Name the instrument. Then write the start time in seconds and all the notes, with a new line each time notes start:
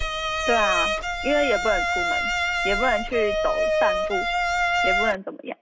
violin
0.00 D#5
1.02 F5
3.12 D#5
4.10 F5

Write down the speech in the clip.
对啊，因为也不能出门，也不能去走散步，也不能怎么样。